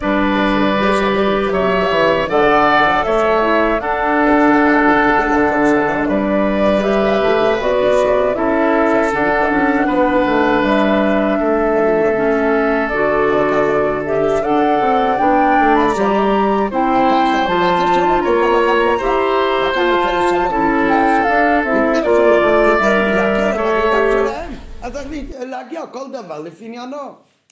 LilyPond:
<<
  \new Staff \with { instrumentName = "flute" } { \time 4/4 \tempo 4 = 79 d''2 e''4 fis''4 | e''4 fis''2. | d''4 e''4 d''4 e''4 | fis''2 e''2~ |
e''4 d''4. e''8 fis''4 | g''8. b''16 ais''4 g''4 a''4 | ais''2 a''4. g''8 | f''8 e''8 d''4 e''2 | }
  \new Staff \with { instrumentName = "oboe" } { \time 4/4 b'2 cis''4 d''4 | cis''4 a'2. | b'2. a'4~ | a'4 b'2 a'4~ |
a'2. d''4~ | d''2 c''2 | cis''4 c''2 a'4~ | a'4 d''2 cis''4 | }
  \new Staff \with { instrumentName = "clarinet" } { \time 4/4 d'4 g'2 a'4~ | a'8 e'8 d'2.~ | d'4 g'4 fis'4 e'4 | d'1 |
cis'4 fis'4. g'8 a'4 | d'4 g'4 e'4 f'4~ | f'4 g'4 f'4 e'4 | d'8 e'8 f'4 ais'4 a'8 g'8 | }
  \new Staff \with { instrumentName = "bassoon" } { \time 4/4 g2 fis8 e8 d4 | a4 d'2 d4 | g4. a8 b4 cis'4 | d'8 cis'8 b8 a8 g4 a4~ |
a4 d2 d'8 c'8 | b8 a8 g4 c'4 f4 | ais4 e'4 f'4 cis'4 | d'8 c'8 ais8 a8 g4 a4 | }
>>